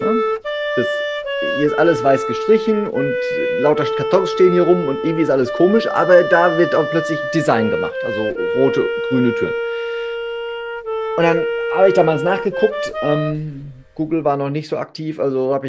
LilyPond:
\new Staff \with { instrumentName = "clarinet" } { \time 4/4 \tempo 4 = 144 a'4 d''2 cis''4 | a'2. b'4~ | b'4 a'2.~ | a'4 d''2.~ |
d''2 ais'4 c''4 | ais'1~ | ais'2 a'4 ais'4~ | ais'2 c''8 d''8 dis''4 | }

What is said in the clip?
Ne? Das hier ist alles weiß gestrichen und lauter Kartons stehen hier rum und irgendwie ist alles komisch, aber da wird auch plötzlich Design gemacht, also rote, grüne Türen. Und dann habe ich damals nachgeguckt, ähm, Google war noch nicht so aktiv, also habe